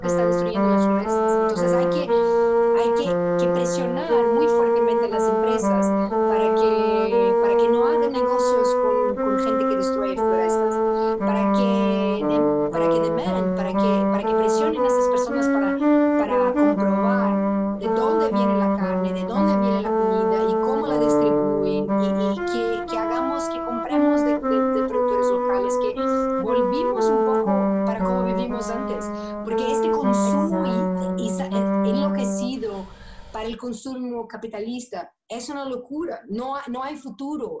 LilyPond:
\new Staff \with { instrumentName = "bassoon" } { \time 4/4 \tempo 4 = 59 f8 g8 a8 f8 ais4 f4 | ais4 a8 g8 a4 ais4 | b4 c'4 a4 g4 | d8 e8 fis8 g8 a8 b8 cis'8 d'8 |
b16 d'16 g4 a8 g8 fis8 g8 a8~ | a8 d4 g8 f'8 e'4 d'8 | c'8 b4 c'8 b8 a8 g8 fis8 | gis4 a8 g8 fis4 g4 | }